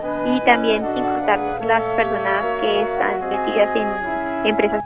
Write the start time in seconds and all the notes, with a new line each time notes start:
0.00 B3 D4 B4 G#5
0.41 C#4 E4
0.79 D4 F#4 A4 F#5
1.22 G#4 B4
1.57 A3 A4 C#5 E5
2.00 G4
2.38 A#3 F#4
3.19 C4 G#4 D#5
4.00 C#4 E4 E5